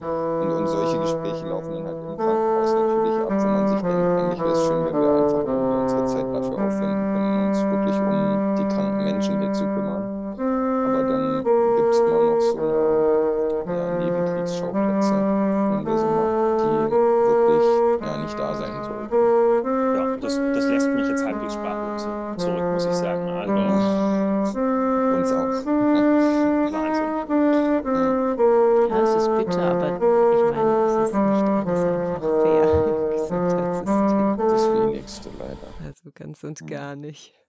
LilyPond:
\new Staff \with { instrumentName = "bassoon" } { \time 4/4 \tempo 4 = 55 e2 a4 g8 f8 | e8 d8 c4 g2~ | g4. c'4 ais4 dis8~ | dis8 f4 g4 a4 ais8~ |
ais8 gis4 ais8 c'8 cis'4 gis8~ | gis8 f4 g4 c'4 d'8~ | d'8 dis'8 d'8 c'8 ais8 a8 f8 ais8 | a8 g8 f8 dis4 f8 g8 a8 | }